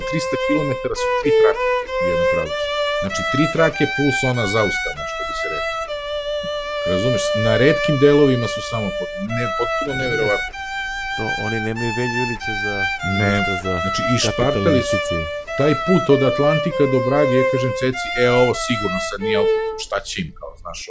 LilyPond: \new Staff \with { instrumentName = "violin" } { \time 4/4 \tempo 4 = 97 c''4. b'8 a'8 b'8 c''4 | d''4 e''8. d''16 g''4 fis''4 | e''4. d''2~ d''8~ | d''2. e''4 |
fis''4 g''2 a''4 | g''4 f''4 e''4 d''4~ | d''4 e''4 d''4 c''4~ | c''4 f''4 e''4 a'4 | }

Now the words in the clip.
300 km su tri trake u jednom pravcu. Znači, tri trake plus ona zaustavna, što bi se rekao. Razumeš? Na redkim delovima su samo ne, potpuno neverovatno. To oni nemaju Velju Ilića za, ne, za znači, i špartali su taj put od Atlantika do Brage, ja kažem Ceci, e, ovo sigurno sad nije autoput, šta će im, kao, znaš,